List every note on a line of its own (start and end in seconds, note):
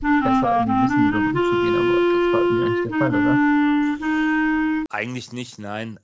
0.02 0.21 D4
0.21 0.43 C4
0.43 0.65 A#3
0.66 0.88 C4
0.88 1.10 D4
1.10 1.33 D#4
1.33 2.88 F4
2.88 3.09 D#4
3.09 3.97 D4
3.99 4.86 D#4